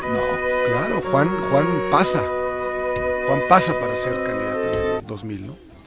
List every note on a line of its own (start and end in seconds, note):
0.00 1.00 B3
0.00 5.00 F#4
0.00 1.01 B4
0.00 1.01 D#5
1.01 2.00 F#3
1.01 2.01 A#4
1.01 2.01 C#5
2.00 4.00 B3
2.00 4.52 B4
2.00 5.00 D#5
4.01 5.00 C4
4.52 5.00 A4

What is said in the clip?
Juan, no. Claro, Juan, Juan pasa. Juan pasa para ser candidato en el 2000, ¿no?